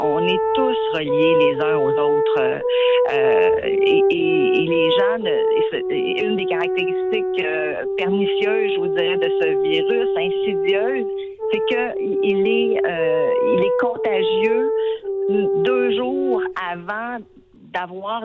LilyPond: \new Staff \with { instrumentName = "horn" } { \time 4/4 \tempo 4 = 116 a'2 b'4 a'4~ | a'4 b'4 a'4 g'4 | fis'4 b'4 a'4 fis'4~ | fis'2. g'4~ |
g'1~ | g'2 a'4 g'4~ | g'4 b'2 a'4~ | a'4 g'2 fis'4 | }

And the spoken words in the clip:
on est tous reliés les uns aux autres euh, et, et, les gens une des caractéristiques pernicieuses je vous dirais de ce virus insidieuse c'est que il est il est contagieux deux jours avant d'avoir